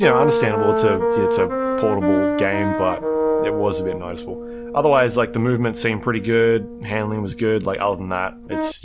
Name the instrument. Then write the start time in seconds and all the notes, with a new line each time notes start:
bassoon
0.01 A#3
0.49 A3
0.98 A#3
1.48 C4
1.99 D4
2.50 D#4
3.00 D#3
4.00 A#3
8.50 D#4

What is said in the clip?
you know understandable. It's a it's a portable game, but it was a bit noticeable. Otherwise, like the movement seemed pretty good, handling was good. Like other than that, it's